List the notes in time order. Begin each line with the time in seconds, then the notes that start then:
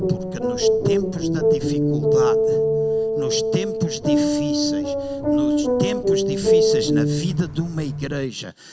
0.00 F#3
0.40 B3
0.60 A3
0.83 G3
1.00 F#3
1.19 E3
1.39 A3
1.62 D3
2.01 A3
4.04 D4
4.82 C#4
5.23 D4
5.64 B3
6.03 G3
6.44 A3
6.85 D3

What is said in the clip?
porque nos tempos da dificuldade, nos tempos difíceis, nos tempos difíceis na vida de uma igreja,